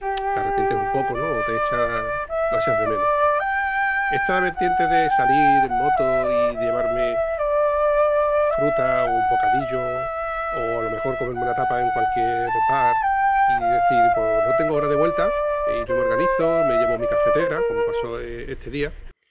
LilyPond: \new Staff \with { instrumentName = "flute" } { \time 4/4 \tempo 4 = 106 g'2 d''2 | e''4 d''4 g''2 | fis''4 g''4 fis''8 e''8 d''8 e''8~ | e''4 d''2 e''4 |
fis''4 e''2. | fis''2 a''4 g''4 | f''4 e''4 d''2 | c''4 e''4 d''8. c''16 ais'4 | }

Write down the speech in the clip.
te arrepientes un poco, ¿no? O te echas, lo echas de menos. Esta vertiente de salir en moto y llevarme fruta o un bocadillo, o a lo mejor comerme una tapa en cualquier bar y decir, pues no tengo hora de vuelta, y yo me organizo, me llevo mi cafetera, como pasó eh, este día.